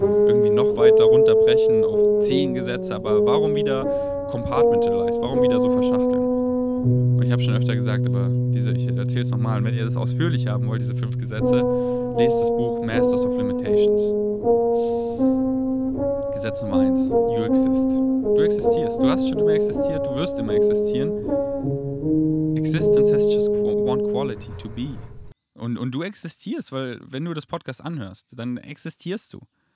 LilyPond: \new Staff \with { instrumentName = "tuba" } { \time 4/4 \tempo 4 = 79 gis4 a4. gis8 fis4 | gis4 cis'4 ais4 b4~ | b4 b,2.~ | b,2. b4 |
ais4 b4 gis4 ais4 | c'4 cis'4 c'8 ais8 c'4 | gis8 ais8 c'8 gis8 cis'4 gis4 | cis'8 cis8 dis4 gis2 | }